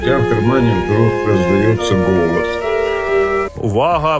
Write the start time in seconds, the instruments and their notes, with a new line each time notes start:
0.00 tuba F3, viola F4, violin G#4, trumpet G#5
0.43 tuba G3, violin A#4
0.90 tuba G#3, violin C5
1.30 tuba F3
1.75 tuba A#3, violin A#4, trumpet D5
2.61 tuba A3, viola G4, trumpet E5
3.07 tuba G3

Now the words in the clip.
тебя в кармане вдруг раздается голос. Увага,